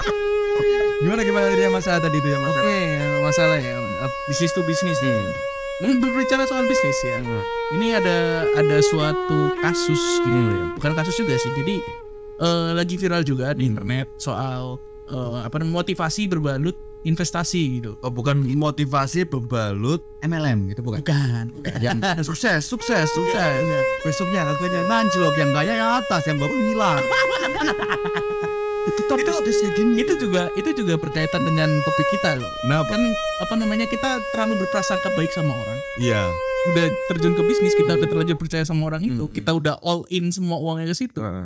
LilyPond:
\new Staff \with { instrumentName = "violin" } { \time 4/4 \tempo 4 = 50 gis'4 ais'8 cis''4 c''8 cis''4~ | cis''4 c''4 ais'4 gis'8 fis'8 | f'4 ais'4 gis'2~ | gis'1~ |
gis'2. ais'8 c''8 | cis''2 c''4 gis'4~ | gis'2 cis''4 dis''4 | cis''2 c''4 gis'4 | }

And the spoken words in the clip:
Gimana gimana tadi masalah tadi itu ya Oke, masalah? ya, masalah ya. Uh, Bisnis to bisnis. Hmm. Hmm, Berbicara soal bisnis ya. Hmm. Ini ada ada suatu kasus gitu Hmm. ya. Bukan kasus juga sih. Jadi eh, lagi viral juga di Hmm. internet soal eh, apa namanya motivasi berbalut investasi gitu. Oh, bukan motivasi berbalut MLM gitu bukan? Bukan. Yang sukses, sukses, sukses. Besoknya harganya nanjlok yang kaya yang atas, yang bawah hilang. Kita Itu- kayak gini. itu juga itu juga berkaitan dengan topik kita loh. Kenapa? Kan apa namanya kita terlalu berprasangka baik sama orang. Iya. udah terjun ke bisnis, kita udah terlanjur percaya sama orang itu, Hmm. kita udah all in semua uangnya ke situ.